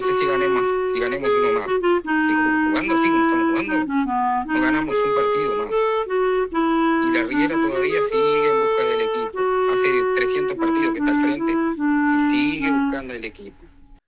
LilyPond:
\new Staff \with { instrumentName = "clarinet" } { \time 4/4 \tempo 4 = 148 fis'2. gis'4 | fis'8 f'8 dis'2 e'4~ | e'4 dis'8 cis'8 b4 dis'4 | gis'2 a'4 fis'4 |
e'2 d'8 e'8 fis'8 gis'8 | a'2. fis'4~ | fis'2 e'4 d'4 | e'4 d'2 cis'4 | }